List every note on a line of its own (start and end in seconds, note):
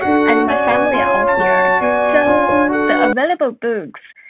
0.00 0.47 D4
0.00 0.89 F#4
0.00 0.48 A4
0.00 0.45 F#5
0.47 0.69 C#4
0.47 0.93 D5
0.47 1.25 G#5
0.69 0.91 B3
0.92 1.36 C#4
0.92 1.37 F4
0.92 1.79 C#5
1.27 1.81 A5
1.36 1.80 F#3
1.36 2.26 F#4
1.79 2.25 B3
1.79 2.24 D5
1.79 2.70 G#5
2.26 2.48 C#4
2.26 2.68 F4
2.26 2.70 C#5
2.49 3.13 D4
2.68 3.12 F#4
2.68 2.93 A4
2.68 3.13 F#5
2.94 3.13 B4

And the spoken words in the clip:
and my family are all here. So the available books